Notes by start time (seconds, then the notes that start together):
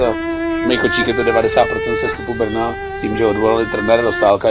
0.01 E4
0.71 F4
1.08 G4
1.42 A4
2.14 G4
3.56 F4